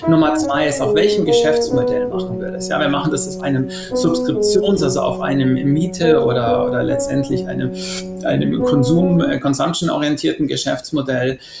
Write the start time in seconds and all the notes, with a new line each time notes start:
0.02 E4
0.23 D#4
0.41 C#4
0.82 G#3
1.27 A#3
1.70 B3
2.10 F#3
3.91 B3
4.33 G#3
4.78 F#3
6.01 A#3
6.46 B3
6.89 C#4
7.29 F#3
8.59 B3
9.00 C#4